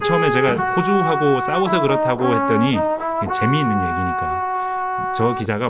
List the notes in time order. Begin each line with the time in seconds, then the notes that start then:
0.00 G#4
0.57 F#4
1.65 E4
1.88 D#4
2.22 C#4
2.73 D#4
2.99 E4
3.28 F#4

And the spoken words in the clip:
처음에 제가 호주하고 싸워서 그렇다고 했더니 재미있는 얘기니까 저 기자가